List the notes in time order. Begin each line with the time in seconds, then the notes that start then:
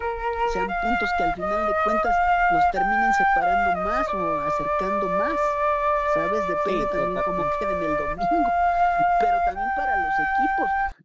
0.00 A#4
0.68 F5
1.38 D#5
2.04 F5
2.75 G5
3.41 F5
3.74 D#5
4.06 D5
8.16 F5
9.54 G5